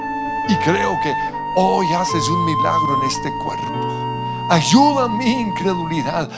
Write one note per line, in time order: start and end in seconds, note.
0.00 1.29 A5
1.32 2.08 A#5
2.08 3.12 C6
3.13 6.23 A#5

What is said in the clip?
Y creo que hoy haces un milagro en este cuerpo. Ayuda mi incredulidad.